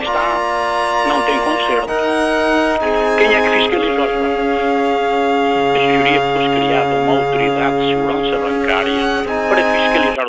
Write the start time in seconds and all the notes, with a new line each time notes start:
0.00 A#3 F4 D5 A#5
1.86 D#4 A#4 F#5
2.80 C4 G#4 G#5
3.70 C#4 F5
5.55 C#3
8.32 C#4
8.80 F#5
9.24 C4 D#4 G#5